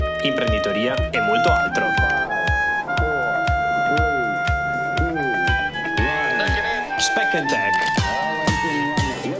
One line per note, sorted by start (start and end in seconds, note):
0.00 1.11 D#5
1.13 1.70 F5
1.70 2.27 G5
2.28 2.85 G#5
2.86 5.13 F5
5.13 5.70 G5
5.72 6.87 G#5
6.88 7.43 G5
7.43 8.00 A5
8.01 9.14 A#5